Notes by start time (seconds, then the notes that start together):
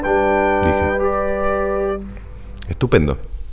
0.00 G3 D4 B4 G5
0.98 G4 D5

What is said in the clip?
dije. Estupendo.